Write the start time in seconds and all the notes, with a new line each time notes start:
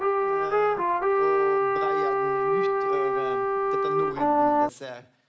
0.00 G4
0.51 G#4
0.77 F4
1.02 G4
4.18 D4